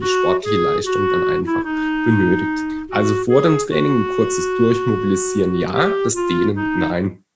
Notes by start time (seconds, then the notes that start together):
0.00 F#4
0.42 G#4
0.83 F#4
1.44 E4
1.63 D#4
2.88 F#4
3.26 G#4
3.68 F#4
5.71 G4
6.12 F4
6.52 D#4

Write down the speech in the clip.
die sportliche Leistung dann einfach benötigt. Also vor dem Training ein kurzes Durchmobilisieren, ja, das Dehnen, nein.